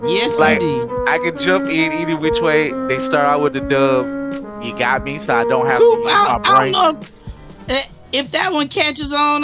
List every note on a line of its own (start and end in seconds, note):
0.00 0.87 A#3
0.87 1.31 B3
1.34 1.76 C#4
1.76 2.20 D#4
2.22 2.66 A#3
2.67 3.53 C4
3.53 4.41 C#4
4.41 5.27 G#3
5.27 6.15 A#3
6.15 7.03 G#3